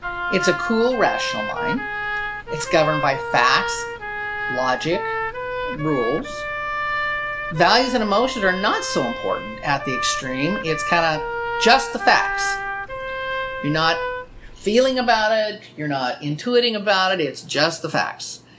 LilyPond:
\new Staff \with { instrumentName = "oboe" } { \time 4/4 \tempo 4 = 135 f'2 c''4. ais'8 | gis'4. ais'8 c''4 ais'4~ | ais'4 gis'2 a'4 | b'4 cis''4 d''2~ |
d''4 b'4 c''2~ | c''2 d''4 c''4 | d''4 ais'2 g'4~ | g'4 c''2 b'4 | }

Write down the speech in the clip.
It's a cool, rational mind. It's governed by facts, logic, rules. Values and emotions are not so important at the extreme. It's kind of just the facts. You're not feeling about it, you're not intuiting about it, it's just the facts.